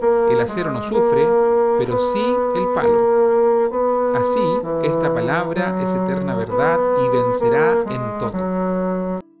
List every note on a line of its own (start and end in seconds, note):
0.00 0.46 A#3
0.47 0.92 G#3
0.92 1.84 A#3
1.88 2.80 B3
2.80 3.70 A#3
3.70 4.62 B3
4.62 5.54 E3
5.54 6.46 F#3
6.49 7.39 B3
7.39 7.84 A#3
7.84 8.30 G#3
8.32 9.21 F#3